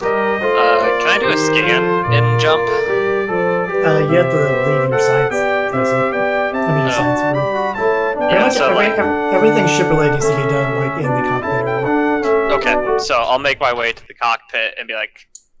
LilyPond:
<<
  \new Staff \with { instrumentName = "trumpet" } { \time 4/4 \tempo 4 = 147 dis''2 d''4 c''4~ | c''4 d''2.~ | d''2 e''2 | fis''4 g''4 e''4 g''4 |
a''2 b''4 a''4 | g''2 fis''2~ | fis''4 e''2 d''4 | a''8 g''8 fis''4 e''4 d''4 | }
  \new Staff \with { instrumentName = "horn" } { \time 4/4 ais'4 c''4. ais'4. | a'4 ais'2. | c''4 b'4 c''2~ | c''4 d''4 c''4 d''4 |
e''4 d''2 cis''4 | d''4 a'2.~ | a'2. fis'4 | a'2~ a'8 g'8 fis'4 | }
  \new Staff \with { instrumentName = "trombone" } { \time 4/4 g'4 f'2 g'4 | f'2. g'4 | a'4 g'2. | a'4 g'2.~ |
g'4 fis'4 g'8 fis'8 e'4 | d'4 e'4 d'2~ | d'4 cis'2 d'4 | e'4 d'4 cis'4 d'8 fis'8 | }
  \new Staff \with { instrumentName = "tuba" } { \time 4/4 g4 a4 ais4 dis4 | f4 ais,4 ais8 a8 g4 | f4 g4 c4 b4 | a4 b4 c'4 b4 |
c'4 d'4 g4 a4 | b4 cis'4 d'4 d4~ | d4 a2 b4 | cis'4 d'4 a4 b8 a8 | }
>>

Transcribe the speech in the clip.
Uh, can I do a scan in jump? Uh, you have to leave your science vessel. I mean, your Oh. science room. Pretty Yeah. much So every, like, every, everything ship related needs to be done like in the cockpit area. okay. So I'll make my way to the cockpit and be like,